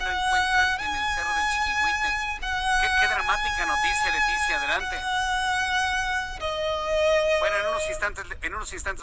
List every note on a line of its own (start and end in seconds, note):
0.00 0.78 F#5
0.78 2.38 G#5
2.41 3.18 F#5
3.18 4.78 G#5
4.80 6.40 F#5
6.40 8.00 D#5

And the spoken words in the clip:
no encuentran en el Cerro del Chiquihuite. Qué, qué dramática noticia, Leticia. Adelante. Bueno, en unos instantes, en unos instantes